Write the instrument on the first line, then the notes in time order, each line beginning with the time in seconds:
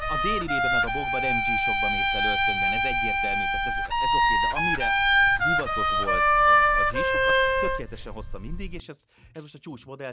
oboe
0.00 D#5
0.47 F5
0.86 G5
3.90 A#5
4.55 G#5
4.80 G5
5.40 F5
5.65 D#5
6.06 D5
6.94 C5